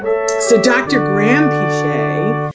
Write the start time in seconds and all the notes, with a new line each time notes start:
0.00 A3 A4 C#5 E5
0.45 G4
0.84 D3 F#4 A4 D5